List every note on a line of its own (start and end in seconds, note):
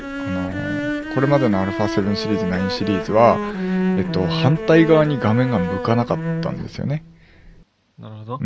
0.00 0.51 C#4
0.52 1.02 D4
1.02 1.52 D#4
1.52 2.02 E4
2.03 2.54 A3
2.56 2.80 B3
2.80 3.06 A3
3.06 3.53 G#3
3.53 4.04 F#3
4.07 4.55 E3
4.55 5.05 A3
5.05 6.07 B3
6.07 6.58 E3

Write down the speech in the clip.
あの これまでの α7 シリーズ、9シリーズは、えっと、反対側に画面が向かなかったんですよね。ーなるほどう。